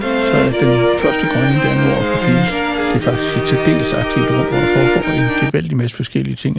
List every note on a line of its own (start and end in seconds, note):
0.00 0.48 A3
0.00 0.51 C4
0.00 0.51 C5
0.00 0.50 F5
0.48 0.98 A#3
0.48 1.01 F4
0.48 1.51 A#4
0.48 1.00 D5
1.00 2.50 D#4
1.00 1.27 D#4
1.00 1.99 G5
1.28 1.53 D4
1.51 1.76 C4
1.51 2.49 C5
1.76 2.00 A#3
1.99 2.21 G#3
1.99 2.99 F5
2.21 2.46 F3
2.49 2.98 A#3
2.49 2.99 D4
2.49 2.74 A#4
2.76 3.01 G#4
2.98 3.97 D#3
2.98 3.99 D#4
2.98 4.01 G4
2.98 4.51 D#5
3.97 4.47 D#4
3.97 4.51 G4
3.97 5.50 A#4
4.50 5.00 D4
4.50 5.01 F4
4.50 5.01 F5
5.01 5.26 D#4
5.01 5.50 D#4
5.01 5.50 G5
5.26 5.50 D4